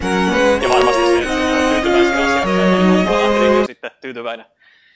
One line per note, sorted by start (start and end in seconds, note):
0.00 0.32 F#3
0.00 0.61 C#4
0.00 0.31 A#4
0.00 0.60 F#5
0.31 0.61 G#3
0.31 0.59 B4
0.59 1.22 A#3
0.59 0.92 F#4
0.59 1.20 C#5
0.59 1.21 A#5
0.94 1.24 F4
1.21 1.82 C4
1.21 1.82 D#4
1.21 2.14 D#5
1.21 1.82 F#5
1.82 2.43 C#4
1.82 2.13 F4
1.82 2.45 F5
2.14 2.43 G#4
2.14 3.06 C#5
2.43 3.04 F#3
2.43 2.74 A#4
2.43 3.66 D#5
2.77 3.04 D#4
3.04 3.66 G#3
3.04 3.35 G#4
3.04 3.66 C5
3.35 3.66 F#4